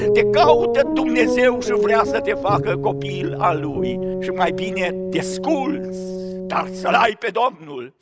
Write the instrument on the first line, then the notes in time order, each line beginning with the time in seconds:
tuba
0.00 G#3
0.43 A#3
0.83 D#4
1.24 B3
1.64 G#3
2.05 C#4
2.48 C#3
3.74 F#3